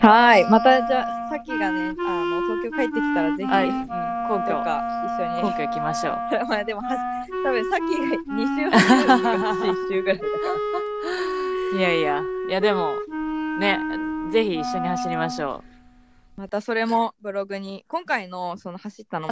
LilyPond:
\new Staff \with { instrumentName = "clarinet" } { \time 4/4 \tempo 4 = 124 ais2. dis'4 | f'4. dis'8 d'4 c'4 | ais1~ | ais2 b4 fis'4 |
e'4 cis'4 fis'2~ | fis'4 gis'2 fis'4~ | fis'2 gis'4 dis'4~ | dis'2 b2 | }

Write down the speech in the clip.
はいまたじゃあさきがねあの東京帰ってきたらぜひあ、うん、皇居、か一緒に皇居行きましょう。まあでもは 多分さっきが2週走るのが1 週ぐらいだから いやいや、いやでも、ね、ぜひ一緒に走りましょまたそれもブログに今回のその走ったのう。